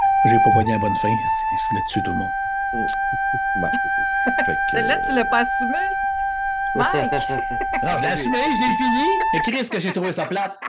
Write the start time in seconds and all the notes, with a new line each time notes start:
0.00 G5
0.64 A5
1.91 G5
8.22 A5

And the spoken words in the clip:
J'ai pas gagné la bonne fin. Je voulais tuer tout le monde. Ouais. Que, Celle-là, tu l'as pas assumé. Mike! Non, je l'ai assumé, je l'ai fini. Et Chris, que j'ai trouvé ça plate?